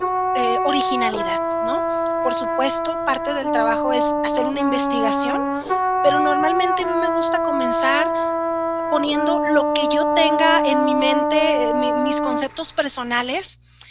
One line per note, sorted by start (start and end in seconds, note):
0.00 1.13 F#4
1.15 3.41 E4
3.41 4.52 D4
4.52 5.66 C#4
5.68 6.80 F#4
6.80 9.07 E4
9.07 12.47 D4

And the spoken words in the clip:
eh, originalidad, ¿no? Por supuesto, parte del trabajo es hacer una investigación, pero normalmente a mí me gusta comenzar poniendo lo que yo tenga en mi mente, eh, mis conceptos personales